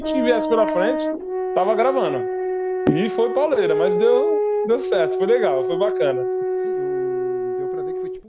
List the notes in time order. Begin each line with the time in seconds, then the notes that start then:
0.01 D#4
1.19 F#4
3.51 G#4
4.70 F#4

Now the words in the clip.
tivesse pela frente, tava gravando. E foi pauleira, mas deu, deu certo, foi legal, foi bacana. Sim, o... deu pra ver que foi tipo